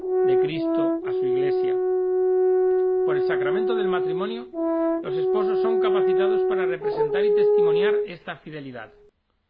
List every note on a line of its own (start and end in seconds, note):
0.00 0.50 F#4
0.51 1.01 E4
1.01 4.52 F#4
4.52 5.03 E4
5.03 6.80 F#4
6.81 6.94 G#4
6.96 7.08 A4
7.08 8.09 G#4